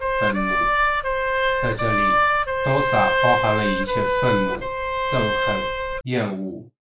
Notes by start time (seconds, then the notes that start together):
0.00 C5
0.33 D5
1.03 C5
1.78 D5
2.46 C5
3.86 B4
4.60 C5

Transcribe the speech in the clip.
愤怒。在这里，dosa 包含了一切愤怒、憎恨、厌恶、